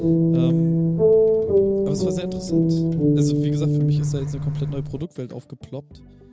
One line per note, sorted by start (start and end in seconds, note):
0.00 0.98 E3
0.98 1.48 A3
1.48 1.98 G3
1.99 2.49 F#3
2.49 2.96 E3
2.96 3.96 D3